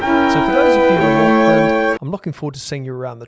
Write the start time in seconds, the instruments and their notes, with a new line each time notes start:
0.00 double bass C#4, saxophone E4, violin A#4, trumpet G5
0.47 double bass B3, violin B4
0.99 double bass A3, violin C#5